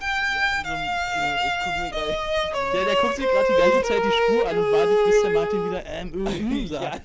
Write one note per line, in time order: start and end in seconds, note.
0.00 0.64 G5
0.64 1.91 F5
1.91 2.53 D#5
2.53 3.17 C#5
3.20 3.82 C5
3.82 4.46 A#4
4.49 5.77 G#4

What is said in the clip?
ja, in so einem. Also, Ja, ich gucke mir gerade. ja, der guckt sich gerade die ganze Ich- Zeit die Spur an und wartet, bis der Martin wieder ähm, äh, äh, ja, sagt.